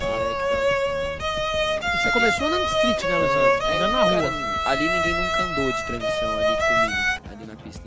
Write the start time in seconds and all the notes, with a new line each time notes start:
0.00 C#5
1.19 D#5
1.81 F5
2.39 D#5
3.01 C#5
3.60 D#5
4.19 E5
6.00 D#5
6.59 E5
6.88 F#5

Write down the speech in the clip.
moleque e tal. E você Aqui. começou andando de street, né, Luizinho? Aham. É, na rua. cara, ali ninguém nunca andou de transição ali comigo, ali na pista.